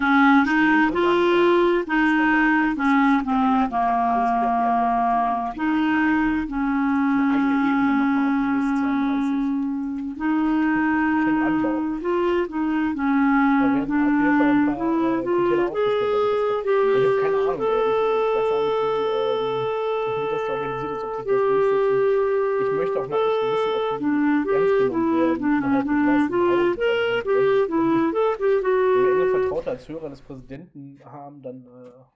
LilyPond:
\new Staff \with { instrumentName = "clarinet" } { \time 4/4 \tempo 4 = 65 cis'8 dis'8 f'4 dis'4 cis'8 c'8 | ais2 dis'4 cis'4~ | cis'2. dis'4~ | dis'4 f'8 dis'8 cis'4 d'4 |
e'8 f'8 gis'4 g'4 a'4~ | a'2. g'4~ | g'4 a'4 d'8 g'8 e'8 d'16 cis'16 | d'8 f'8 ais'8 g'8 e'8 a'16 g'16 fis'4 | }